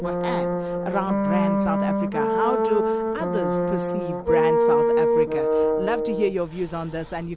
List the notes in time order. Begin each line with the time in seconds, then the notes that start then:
0.00 F3
1.05 G3
2.11 A3
3.18 F3
4.24 A#3
5.26 D#3